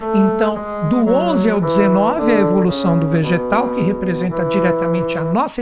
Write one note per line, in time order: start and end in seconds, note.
0.00 0.51 A3
0.54 1.05 G#3
1.05 1.58 F#3
1.61 2.14 E3
2.16 2.65 D3
2.65 3.19 C#3
3.21 4.29 B2
4.29 5.35 E3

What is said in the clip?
Então, do 11 ao 19 é a evolução do vegetal, que representa diretamente a nossa